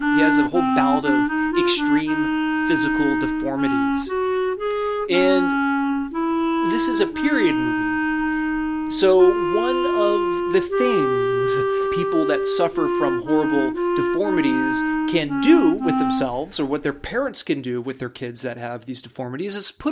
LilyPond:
\new Staff \with { instrumentName = "clarinet" } { \time 4/4 \tempo 4 = 118 d'4 c'4 d'8 dis'8 f'8 d'8 | dis'2. cis'4 | fis'4 gis'4 cis'2 | e'2 dis'2~ |
dis'2 f'2~ | f'4 g'2.~ | g'4 f'4 dis'4 f'4 | dis'2 cis'4 c'4 | }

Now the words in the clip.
He has a whole bout of extreme physical deformities. And this is a period movie. So, one of the things people that suffer from horrible deformities can do with themselves, or what their parents can do with their kids that have these deformities, is put